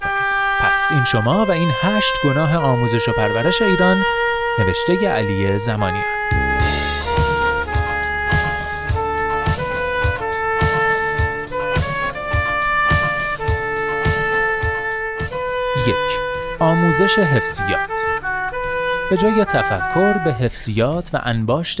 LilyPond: \new Staff \with { instrumentName = "oboe" } { \time 4/4 \tempo 4 = 94 g'2 c''2 | ais'1~ | ais'4 gis'2 ais'4 | gis'2 a'4 b'4 |
a'2 b'8 cis''8 d''4~ | d''4 a'2. | b'2 a'4. g'8 | a'8 fis'8 b'4 a'8 g'8 fis'4 | }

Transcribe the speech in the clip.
کنید. پس این شما و این هشت گناه آموزش و پرورش ایران نوشته علی زمانیان. یک آموزش حفظیات به جای تفکر به حفظیات و انباشت